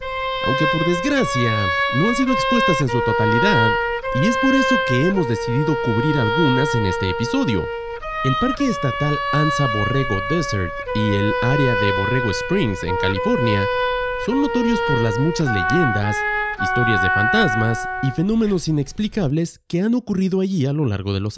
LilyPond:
\new Staff \with { instrumentName = "oboe" } { \time 4/4 \tempo 4 = 105 c''2 cis''2 | c''4 ais'2 c''4~ | c''4 ais'2.~ | ais'2 dis''4 cis''4~ |
cis''2. b'4~ | b'2~ b'8 ais'8 b'4~ | b'4 ais'2 fis'4 | gis'4 fis'2. | }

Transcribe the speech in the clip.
Aunque por desgracia no han sido expuestas en su totalidad, y es por eso que hemos decidido cubrir algunas en este episodio. El Parque Estatal Anza Borrego Desert y el área de Borrego Springs en California son notorios por las muchas leyendas, historias de fantasmas y fenómenos inexplicables que han ocurrido allí a lo largo de los